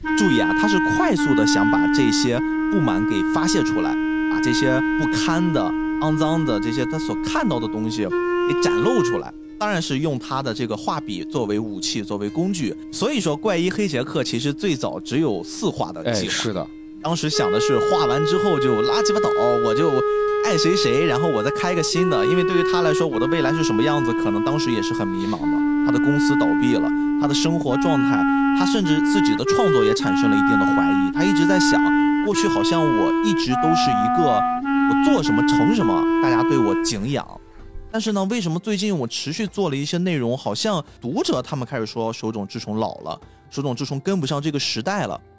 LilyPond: \new Staff \with { instrumentName = "clarinet" } { \time 4/4 \tempo 4 = 52 dis'4 d'4 dis'2~ | dis'2. f'4 | dis'1~ | dis'2. gis'4~ |
gis'2. fis'4 | e'2 d'2 | cis'4 d'8 g'8 cis'4 d'4 | e'4 b4 cis'8 d'8 e'4 | }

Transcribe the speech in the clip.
注意啊，他是快速的想把这些不满给发泄出来。把这些不堪的、肮脏的这些他所看到的东西给展露出来，当然是用他的这个画笔作为武器、作为工具。所以说，怪医黑杰克其实最早只有四画的计划。是的，当时想的是画完之后就拉鸡巴倒，我就爱谁谁，然后我再开个新的。因为对于他来说，我的未来是什么样子，可能当时也是很迷茫的。他的公司倒闭了，他的生活状态，他甚至自己的创作也产生了一定的怀疑。他一直在想，过去好像我一直都是一个我做什么成什么，大家对我敬仰。但是呢，为什么最近我持续做了一些内容，好像读者他们开始说手冢治虫老了，手冢治虫跟不上这个时代了？